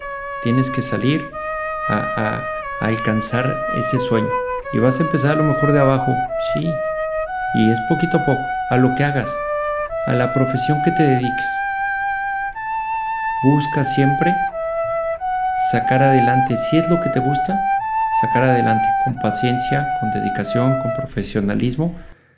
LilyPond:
\new Staff \with { instrumentName = "flute" } { \time 4/4 \tempo 4 = 91 cis''2 dis''2 | cis''4 dis''4 b'4 cis''4 | dis''4 fis''8 e''8 dis''4 fis''4~ | fis''2 d''4 e''4 |
fis''4 g''2 a''4~ | a''4 g''4 e''4 fis''4 | g''4 e''4 fis''8 g''8 a''4 | g''4 fis''2 e''4 | }